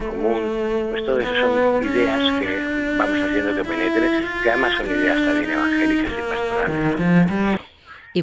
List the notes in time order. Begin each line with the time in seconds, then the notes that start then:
0.00 A3
1.23 B3
1.83 C#4
2.42 D4
3.64 E4
4.22 F4
4.86 D4
5.44 D#4
6.07 A#3
6.67 D#3
6.98 F3
7.29 G3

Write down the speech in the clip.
común, pues todo eso son ideas que vamos haciendo que penetren, que además son ideas también evangélicas y pastorales, ¿no? Y